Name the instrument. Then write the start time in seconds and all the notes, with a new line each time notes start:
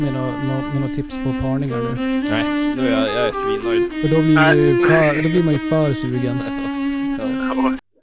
viola
0.00 D4
1.09 C4
1.69 A#3
1.96 C4
2.21 D4
2.77 C4
3.06 G#4
3.32 G4
3.62 F4
3.90 D#4
4.46 F4
5.01 D#4
6.13 C#4
7.19 C4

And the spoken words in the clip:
med några med, med några tips på parningar nu. Nej, nu är jag, jag är svinnöjd. För då blir, för, då blir man ju för sugen. Ja. Ja.